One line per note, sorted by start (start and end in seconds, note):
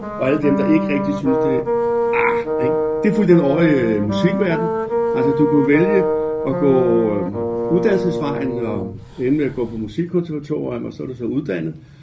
0.00 0.41 G#3
0.41 1.22 G3
1.23 1.64 D#3
1.64 2.43 A#3
2.43 3.24 D#3
3.27 4.07 F3
4.07 4.47 G3
4.47 4.88 A3
4.88 5.69 A#3
5.70 6.49 D#3
6.49 7.30 F3
7.31 8.93 A#2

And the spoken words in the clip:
Og alle dem, der ikke rigtig synes, det ah, ikke? Det er fuldstændig over i øh, musikverden. Altså, du kan vælge at gå øh, uddannelsesvejen og ende med at gå på musikkonservatorium, og så er du så uddannet.